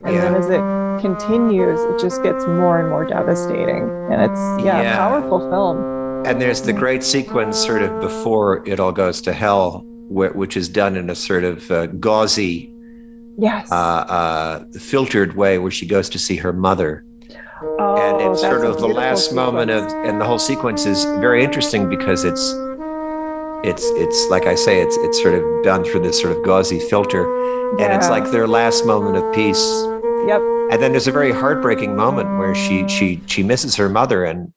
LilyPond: \new Staff \with { instrumentName = "bassoon" } { \time 4/4 \tempo 4 = 58 f8 g8 gis8 ais8 c'4 f4 | g4 c2 a4 | ais1~ | ais1~ |
ais4 dis2 dis'4 | d'4 c'4 dis'4 ais4~ | ais2 b4 c'8 ais8 | a4 ais4 c'4 g4 | }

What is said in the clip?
And yeah. then as it continues, it just gets more and more devastating. And it's, yeah, yeah. powerful film. And there's the yeah. great sequence sort of before it all goes to hell, which is done in a sort of uh, gauzy, yes, uh, uh, filtered way, where she goes to see her mother. Oh, and it's sort of the last sequence. moment of, and the whole sequence is very interesting because it's, it's, it's like I say, it's, it's sort of done through this sort of gauzy filter yeah. and it's like their last moment of peace. Yep. And then there's a very heartbreaking moment where she she she misses her mother, and